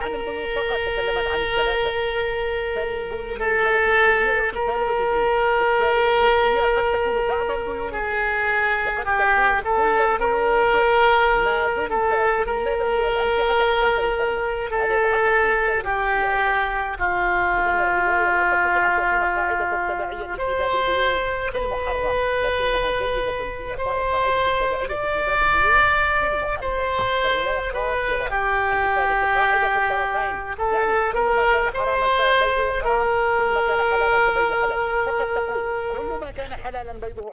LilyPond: \new Staff \with { instrumentName = "oboe" } { \time 4/4 \tempo 4 = 53 ais'2. a'4 | ais'2. gis'4 | g'8 a'8 ais'4. a'8 ais'4~ | ais'4 a'4 g'4 f'4~ |
f'2 c''4 b'4~ | b'4 c''4 d''4. c''8~ | c''8 b'8 g'2 a'8 ais'8 | c''4 ais'2. | }